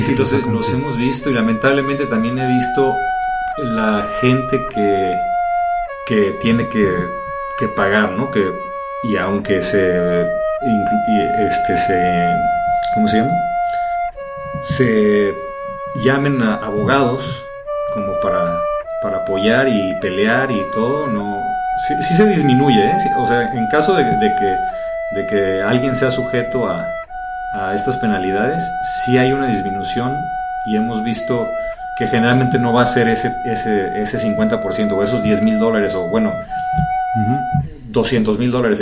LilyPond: \new Staff \with { instrumentName = "flute" } { \time 4/4 \tempo 4 = 51 ais'4 cis''4 fis''4 dis''4 | f''4 cis''2. | dis''4 f''2. | cis''2. d''4 |
e''4 cis''4 fis''4 g''4 | fis''4 e''2 fis''4~ | fis''2~ fis''8 e''8 fis''4~ | fis''4 e''2 fis''4 | }